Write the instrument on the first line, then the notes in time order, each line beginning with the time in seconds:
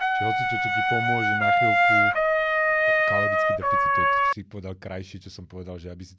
trumpet
0.00 F#5
1.41 F5
2.14 D#5
3.61 C#5